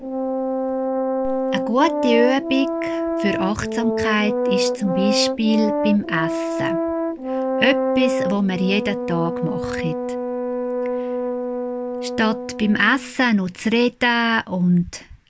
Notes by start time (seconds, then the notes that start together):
0.00 C4
1.77 D4
2.35 E4
3.58 A3
4.17 B3
4.77 C4
5.38 D4
6.02 E4
7.16 C4
8.38 B3